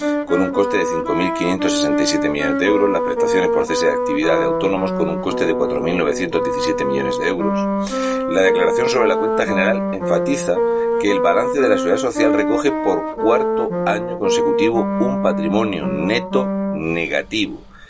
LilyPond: \new Staff \with { instrumentName = "bassoon" } { \time 4/4 \tempo 4 = 114 d'8 cis'8 b4 e'4 d'4~ | d'8 cis'8 b4 ais4 b4 | e4 fis4 b,2 | b2 g4 c'4 |
ais4 a4 g4 f4 | ais4 b4 c'4 d'4 | dis'4 a4 f4 ais4 | g2 fis4 g4 | }